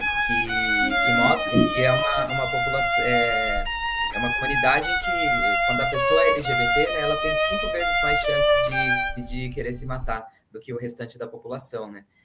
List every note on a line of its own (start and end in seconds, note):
0.00 0.46 G#5
0.48 0.90 F#5
0.90 1.35 F5
1.35 2.27 D#5
2.29 3.65 F5
3.65 4.11 A#5
4.12 4.81 G#5
4.82 5.03 F#5
5.03 5.93 F5
5.93 6.39 C#5
6.44 6.86 F5
6.86 7.78 D#5
7.79 8.23 F5
8.23 8.69 D5
8.70 9.16 G5